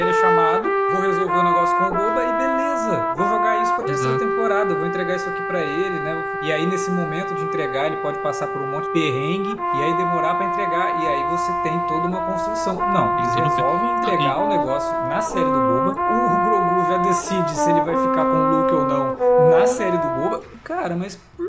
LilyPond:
\new Staff \with { instrumentName = "trombone" } { \time 4/4 \tempo 4 = 94 a'4 g'4 f'4 e'4~ | e'4 f'4 g'2~ | g'1~ | g'2. f'4~ |
f'2. e'4 | f'2~ f'8 d'8 e'4 | c'4 f'2 e'8 d'8 | c'2 b4 e'4 | }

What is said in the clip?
ele é chamado, vou resolver o negócio com o Boba e beleza. Vou jogar isso pra terceira Exato. temporada, vou entregar isso aqui pra ele, né? E aí nesse momento de entregar, ele pode passar por um monte de perrengue e aí demorar pra entregar e aí você tem toda uma construção. Não, eles resolvem Não, entregar o negócio na série do Boba. O Grogu já decide se ele vai ficar com o Luke ou não na série do Boba. Cara, mas por